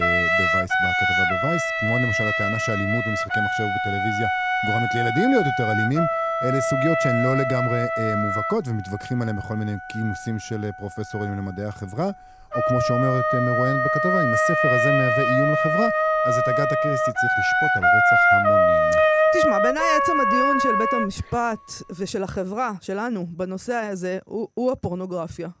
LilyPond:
\new Staff \with { instrumentName = "trumpet" } { \time 4/4 \tempo 4 = 91 e''4 fis''4 e''2~ | e''4 fis''2.~ | fis''4 e''2.~ | e''4 fis''2.~ |
fis''2. dis''4~ | dis''1~ | dis''2 fis''4 f''4 | dis''2 cis''2 | }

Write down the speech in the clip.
בווייס, בכתבה בווייס, כמו למשל הטענה שאלימות במשחקי מחשב ובטלוויזיה גורמת לילדים להיות יותר אלימים, אלה סוגיות שהן לא לגמרי אה, מובהקות ומתווכחים עליהן בכל מיני כינוסים של אה, פרופסורים למדעי החברה. או כמו שאומרת אה, מרואיינת בכתבה, אם הספר הזה מהווה איום לחברה, אז את אגת אקריסטי צריך לשפוט על רצח המונים. תשמע, בעיניי עצם הדיון של בית המשפט ושל החברה שלנו בנושא הזה הוא, הוא הפורנוגרפיה.